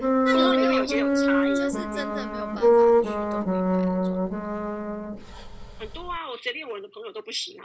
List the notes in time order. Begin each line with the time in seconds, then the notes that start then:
0.00 C4
0.87 C#4
1.72 G#3
2.60 A#3
3.02 G#3
3.44 F#3
4.29 G#3